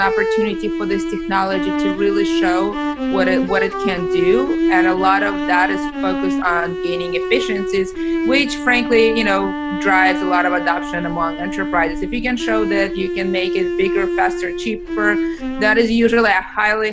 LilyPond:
\new Staff \with { instrumentName = "viola" } { \time 4/4 \tempo 4 = 121 a'4 e'2 d'4 | e'4. d'8 c'4 a'8 g'8 | fis'4 e'4 d'2 | cis'4 fis'2. |
e'4 d'2.~ | d'1~ | d'4 e'4 f'2~ | f'2 e'4 c'4 | }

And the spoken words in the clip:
opportunity for this technology to really show what it what it can do. And a lot of that is focused on gaining efficiencies which frankly you know drives a lot of adoption among enterprises. If you can show that you can make it bigger faster cheaper that is usually a highly